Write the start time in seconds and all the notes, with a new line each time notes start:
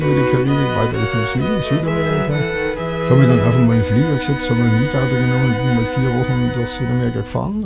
0.00 B2 D#4 F#4 B4
0.45 B3 F#4 B4 D#5
0.93 A#3 C#5 F#5
1.37 B3 B4 D#5
1.62 A3
1.84 G#3 G#4 E5
2.08 F#3
2.30 E3 A4 F#5
2.54 D#3
2.75 E3 G#4 E5
3.67 B3 D#4 F#5